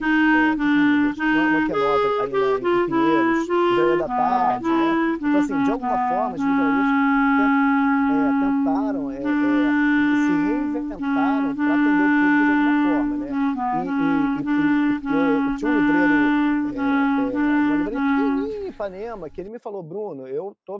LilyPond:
\new Staff \with { instrumentName = "clarinet" } { \time 4/4 \tempo 4 = 104 dis'4 d'4 dis'4 gis'4 | g'8 f'8 e'4 f'4 b4 | e'4 d'8 cis'8 b4 cis'4~ | cis'1 |
d'2. cis'4 | d'2. cis'8 b8 | cis'4 d'4 cis'4 d'4~ | d'4 cis'4 d'4 cis'4 | }